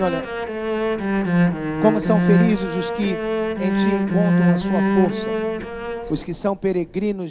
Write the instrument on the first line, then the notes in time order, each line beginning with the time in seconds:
cello
0.00 C4
0.23 A#3
0.47 A3
0.99 G3
1.25 F3
1.51 D#3
2.04 F3
2.51 A#3
3.05 A3
3.56 G3
4.10 F3
4.61 G3
5.09 A3
5.62 A#3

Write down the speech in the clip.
Olha, como são felizes os que em ti encontram a sua força, os que são peregrinos